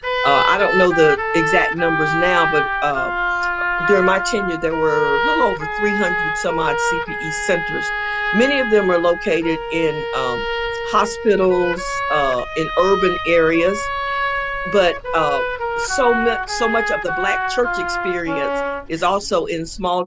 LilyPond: \new Staff \with { instrumentName = "oboe" } { \time 4/4 \tempo 4 = 102 b'4 a'8 g'8 a'4 g'4~ | g'4 f'2. | ais'4. gis'4. ais'4 | gis'1 |
ais'2.~ ais'8 b'8 | cis''4 dis''2 cis''4~ | cis''4. b'4 ais'8 fis'4 | gis'4 fis'4 f'4 cis'4 | }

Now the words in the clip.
Uh, I don't know the exact numbers now, but uh, during my tenure, there were a little over 300 some odd CPE centers. Many of them are located in um, hospitals, uh, in urban areas, but uh, so much so much of the black church experience is also in small